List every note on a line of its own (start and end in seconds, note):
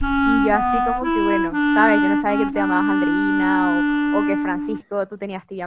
0.01 0.51 C#4
0.51 1.01 B3
1.01 1.50 E4
1.50 2.25 D4
2.25 2.50 C#4
2.52 4.79 D4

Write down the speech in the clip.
Y yo así como que, bueno, ¿sabes? Yo no sabía que tú te llamabas Andreina o, o que Francisco, tú tenías Tibia